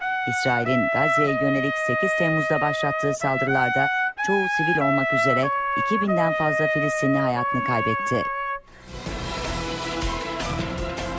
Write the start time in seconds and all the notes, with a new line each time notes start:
0.00 F#5
0.64 E5
1.27 D#5
3.20 E5
3.47 F#5
4.16 G#5
4.80 E5
5.42 C#5
6.07 D#5
7.35 C#5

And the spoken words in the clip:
İsrail'in Gazze'ye yönelik 8 Temmuz'da başlattığı saldırılarda çoğu sivil olmak üzere 2000'den fazla Filistinli hayatını kaybetti.